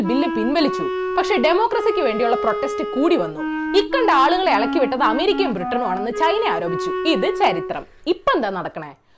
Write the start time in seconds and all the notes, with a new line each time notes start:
0.00 E4
0.56 F#4
1.69 G#4
3.33 D#4
3.87 E4
4.44 C#4
4.96 D#4
5.26 C#4
5.54 B3
6.09 G#4
6.62 F#4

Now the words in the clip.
ബില്ല് പിൻവലിച്ചു. പക്ഷെ ഡെമോക്രസിക്ക് വേണ്ടിയുള്ള പ്രൊട്ടസ്റ്റ് കൂടി വന്നു. ഇക്കണ്ട ആളുകളെ ഇളക്കി വിട്ടത് അമേരിക്കയും ബ്രിട്ടനും ആണെന്ന് ചൈന ആരോപിച്ചു. ഇത് ചരിത്രം. ഇപ്പം എന്താ നടക്കണേ?